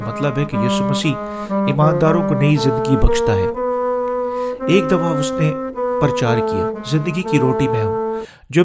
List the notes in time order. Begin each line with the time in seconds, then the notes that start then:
0.00 G#3
0.52 G3
1.02 G#3
1.48 G3
1.79 F3
2.04 G3
2.54 A3
3.05 A#3
3.53 B3
4.58 C4
5.74 B3
6.23 A3
6.72 G#3
7.23 A3